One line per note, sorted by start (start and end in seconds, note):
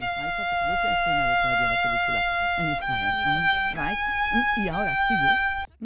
0.00 2.80 F5
2.80 3.74 G5
3.76 4.70 G#5
4.72 5.65 G5